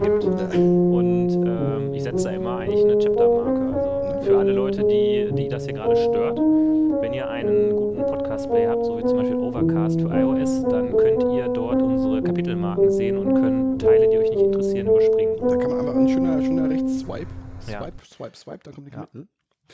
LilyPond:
\new Staff \with { instrumentName = "tuba" } { \time 4/4 \tempo 4 = 113 gis8 fis8 f2 cis4 | fis4 gis4 ais8 c'8 cis'4 | g4 gis4 cis4 ais4 | dis'4 cis'4 gis4 cis'4 |
ais4 b4 e4 c'4 | b8 a8 b4 c'4 f4 | g4 c'4 a4 g4 | a4 b4 c'2 | }